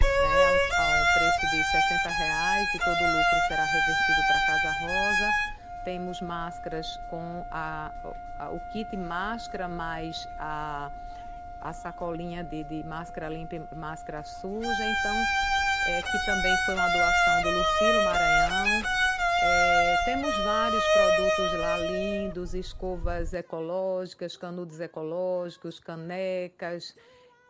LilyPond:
\new Staff \with { instrumentName = "violin" } { \time 4/4 \tempo 4 = 86 cis''4 f''4 g''4 gis''4 | f''4 g''2 gis''4 | f''1~ | f''1~ |
f''1~ | f''4 g''2 fis''4 | f''4 dis''4 f''8 fis''16 gis''16 fis''8 f''8~ | f''4 dis''2. | }